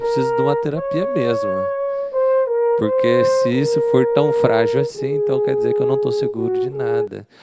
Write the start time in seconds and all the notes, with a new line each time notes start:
0.00 A#4
0.74 C#5
2.12 C5
2.46 A#4
2.81 C5
3.53 A#4
4.94 G#4
6.35 F#4
6.71 G#4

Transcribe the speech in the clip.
preciso de uma terapia mesmo. Porque se isso for tão frágil assim, então quer dizer que eu não estou seguro de nada.